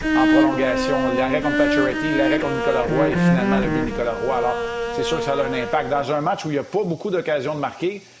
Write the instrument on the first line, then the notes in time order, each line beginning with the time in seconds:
cello
0.02 D#4
0.48 C4
1.42 D4
1.92 D#4
2.41 A#3
2.88 D#3
3.14 F3
3.38 G3
3.63 D#3
3.87 A#3